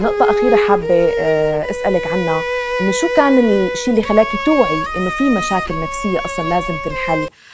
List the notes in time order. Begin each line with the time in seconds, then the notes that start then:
0.00 G#4
0.82 A#4
1.62 B4
4.04 C#5
4.85 D#5
5.69 C#5
6.90 C5